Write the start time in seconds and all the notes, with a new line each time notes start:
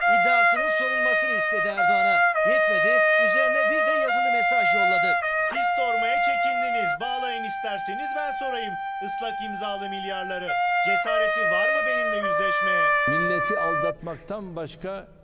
0.00 F5
0.56 D#5
1.77 F5
2.34 D#5
4.07 F5
5.22 D#5
5.54 F5
6.99 G5
10.47 F5
11.06 D#5
12.21 D5